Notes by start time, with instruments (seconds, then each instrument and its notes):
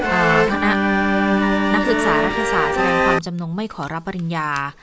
0.00 cello A3 A4, viola C5, clarinet F#5
0.46 cello G3 D4, viola D5, clarinet G5
1.40 clarinet A#5
1.85 cello A3
2.31 cello A#3 G4
2.74 cello C4, viola D#5, clarinet A5